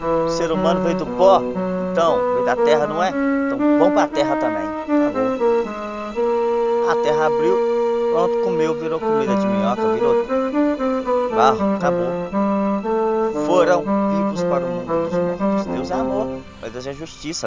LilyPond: \new Staff \with { instrumentName = "bassoon" } { \time 4/4 \tempo 4 = 117 e4 fis4 b,4 fis4 | b4 ais8 gis8 cis'4 d'4 | dis'4. d'8 c'8 ais8 gis4 | ais1~ |
ais4. a8 g4 a8 ais8 | c'8 d'8 c'8 b8 a8 g8 f4 | g4 a4 d4 g4 | f4 e8 f8 g8 f,8 c4 | }